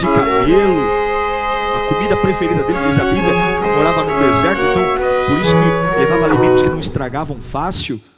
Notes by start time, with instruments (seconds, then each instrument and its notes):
0.00 double bass C#4, saxophone E4, viola G#4, oboe E5
0.24 saxophone F#4, viola A#4
0.46 double bass G#3, saxophone G#4, viola C5, oboe D#5
2.72 double bass C#4, viola C#5, oboe F5
2.95 saxophone F#4, oboe F#5
3.15 double bass F3, saxophone G#4, oboe G#5
3.40 double bass F#3
3.61 double bass G#3, viola C5, oboe D#5
4.08 double bass C#4, viola C#5, oboe E5
4.54 double bass A#3, saxophone F#4, oboe F#5
4.76 oboe E5
4.97 double bass B3, viola B4, oboe D#5
5.40 double bass E3, saxophone G#4, oboe C#5
5.85 double bass F#3, saxophone F#4
5.92 viola A#4
6.07 saxophone E4
6.31 double bass B2, saxophone D#4, viola F#4, oboe B4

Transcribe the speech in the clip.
de camelo, a comida preferida dele, diz a Bíblia, morava num deserto, então por isso que levava alimentos que não estragavam fácil,